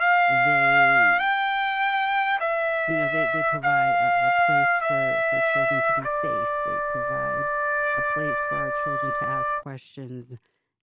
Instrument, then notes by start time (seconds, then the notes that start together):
trumpet
0.00 F5
1.19 G5
2.39 E5
3.63 F5
4.81 E5
6.03 D5